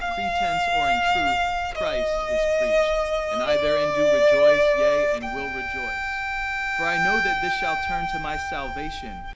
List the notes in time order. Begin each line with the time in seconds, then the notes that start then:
0.00 F5
1.74 D#5
3.46 D5
5.21 G5